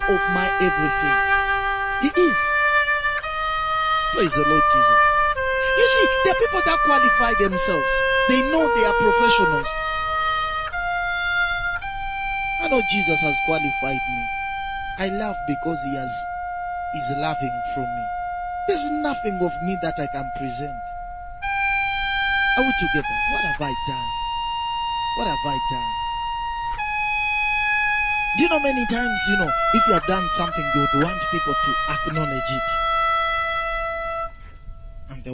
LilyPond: \new Staff \with { instrumentName = "oboe" } { \time 4/4 \tempo 4 = 56 g'2 d''4 dis''4 | d''4 c''4 d''4 c''4 | ais'4 dis''4 f''4 g''4~ | g''2 f''2~ |
f''1 | g''4. gis''8 ais''2~ | ais''4 gis''2 fis''8 e''8 | dis''8 e''8 dis''4 e''2 | }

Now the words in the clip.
of my everything. He is. Praise the Lord Jesus. You see, there are people that qualify themselves. They know they are professionals. I know Jesus has qualified me. I laugh because he has is loving from me. There's nothing of me that I can present. Are we together? What have I done? What have I done? Do you know many times, you know, if you have done something, you would want people to acknowledge it. I'm the